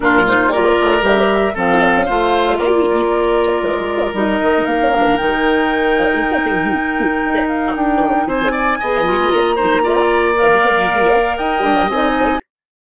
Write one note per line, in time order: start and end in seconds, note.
0.00 0.50 A#2
0.00 0.25 D4
0.00 0.52 F4
0.00 0.26 A#4
0.27 0.53 D#4
0.27 0.52 C5
0.50 0.76 A#3
0.50 1.01 F4
0.50 1.54 A#4
0.50 1.04 D5
0.80 1.01 A3
1.01 1.53 G3
1.01 1.53 G4
1.01 1.56 E5
1.54 2.08 F3
1.54 2.07 C4
1.54 2.05 A4
1.54 2.58 F5
2.05 2.59 A3
2.05 4.14 F4
2.05 2.57 C5
2.58 3.62 A#3
2.58 8.27 A#4
2.58 4.13 D5
3.62 4.13 G#3
4.13 4.39 G3
4.13 4.91 D#4
4.13 4.65 D#5
4.41 4.66 D#3
4.65 5.17 A#3
4.65 5.17 F5
4.93 5.18 D4
5.17 7.24 D#3
5.17 8.80 D#4
5.17 7.48 G5
7.24 7.75 D#4
7.48 7.74 F5
7.75 8.26 D4
7.75 8.27 G5
8.26 8.78 C4
8.26 8.51 C5
8.26 9.29 G#5
8.51 8.77 D5
8.80 9.33 B3
8.80 9.04 G#4
8.80 9.55 D#5
9.04 9.56 F4
9.29 11.38 A#3
9.29 10.32 A#5
9.55 9.82 D#4
9.55 9.81 C5
9.82 10.34 F4
9.82 11.37 D5
10.36 11.91 A#4
10.36 11.37 F5
11.37 11.62 D#4
11.37 12.40 D#5
11.37 11.89 G5
11.62 11.88 D4
11.88 12.40 C4
11.88 12.40 D#4
11.88 12.40 G#5